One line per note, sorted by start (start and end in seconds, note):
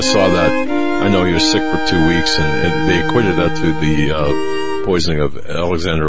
0.00 0.65 C4
0.00 0.66 D#4
0.00 0.65 C5
0.00 0.66 G#5
0.65 1.31 D4
0.65 1.31 F4
0.65 4.91 A#4
0.65 1.32 F5
1.31 4.24 D#4
1.31 2.62 D#4
1.31 4.23 G5
2.62 4.25 D#3
4.23 4.90 D#4
4.23 4.92 G4
4.23 4.88 A#5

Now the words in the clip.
saw that. I know he was sick for two weeks, and it, they equated that to the uh, poisoning of Alexander